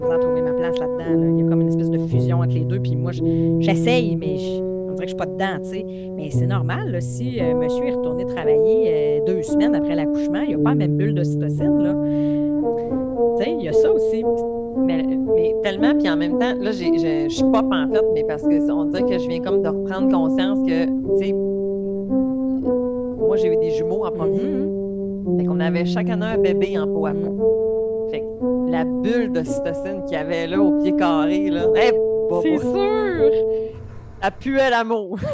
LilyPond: \new Staff \with { instrumentName = "tuba" } { \time 4/4 \tempo 4 = 57 b4 e4 b,4 e4 | fis2 b,4 b4 | a4 d'4 d4 d'4 | ais16 c'16 ais8 a8 ais8 c'8 a8 d'8 b8 |
e'8 c'8 a8 d'8 b8 g8 c'4 | g4 c'8 b8 a4 g4 | f4 g4 a4 b4 | cis'4 d'4 a4 b8 a8 | }